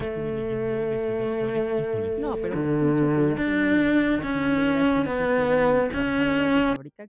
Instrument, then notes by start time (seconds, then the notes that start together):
cello
0.00 A3
2.54 D3
3.36 D4
4.23 C#4
5.05 B3
5.93 C#4